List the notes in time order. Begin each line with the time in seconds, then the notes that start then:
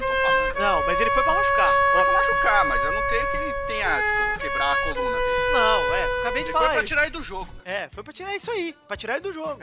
0.00 C5
0.54 C#5
3.84 G#4
4.39 C#5
4.95 B4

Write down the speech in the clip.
estão falando. Não, mas ele foi pra machucar. Foi pra machucar, mas eu não creio que ele tenha, tipo, vou quebrar a coluna dele. Não, é, eu acabei de Ele foi falar pra isso. tirar ele do jogo. É, foi pra tirar isso aí, pra tirar ele do jogo.